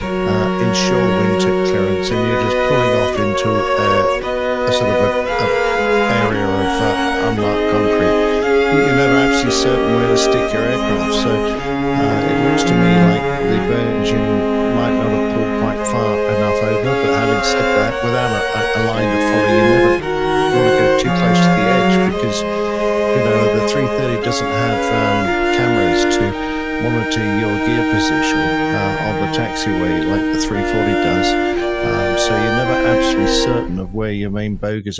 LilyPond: <<
  \new Staff \with { instrumentName = "violin" } { \time 4/4 \tempo 4 = 57 cis''2 dis''4 cis''4 | dis''4 f''4 fis''4 dis''4 | f''4 dis''2 f''4~ | f''4 dis''2. |
f''4 fis''4 gis''4 fis''4 | f''4 dis''2 f''4~ | f''4 g''2.~ | g''4 f''4 g''2 | }
  \new Staff \with { instrumentName = "violin" } { \time 4/4 ais'2 b'4 cis''4 | b'2 ais'4 gis'4~ | gis'4 g'4 gis'2~ | gis'2. c''4 |
cis''2 c''4 ais'8 c''8 | cis''4 c''2 cis''8 b'8 | ais'1~ | ais'2 d''4 c''8 ais'8 | }
  \new Staff \with { instrumentName = "viola" } { \time 4/4 fis'1~ | fis'4 gis'4 cis'4 dis'4 | cis'4 ais4 c'4 cis'4~ | cis'4 c'2 gis'4~ |
gis'4 ais'4 dis'8 f'8 fis'4 | gis'1 | f'4 dis'2.~ | dis'4 f'2 e'4 | }
  \new Staff \with { instrumentName = "cello" } { \time 4/4 fis2 b4 ais4 | b4 ais8 gis8 ais4 c'4 | cis'2 gis4 cis8 dis8 | f8 cis16 fis16 gis2. |
cis'8 c'8 ais4 gis4 dis4 | f8 fis8 gis2 cis'4 | d'4 dis'2 dis4 | dis'4 d'4 ais4 c'4 | }
>>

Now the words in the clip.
uh, ensure wingtip clearance, and you're just pulling off into a, a sort of a, a area of uh, unmarked concrete, you're never absolutely certain where to stick your aircraft. So uh, it looks to me like the Virgin might not have pulled quite far enough over. But having said that, without a, a- line to follow, you never want to go too close to the edge because you know the 330 doesn't have um, cameras to monitor your gear position uh, on the taxiway like the 340 does. Um, so you're never absolutely certain of where your main bogies